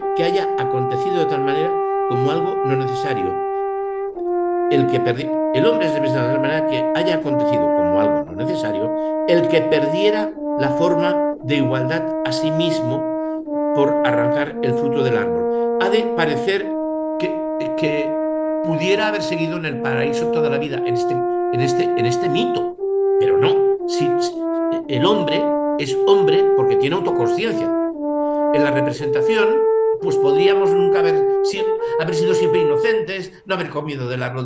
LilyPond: \new Staff \with { instrumentName = "horn" } { \time 4/4 \tempo 4 = 58 g'1 | f'4 dis'2 d'4 | dis'2 d'4 dis'4~ | dis'4 d'4 ais2 |
dis'2. ais4 | f'2 g'4 f'8 e'8 | d'4 g'4 f'8 e'8 d'4 | a'4 g'4. a'16 ais'16 a'4 | }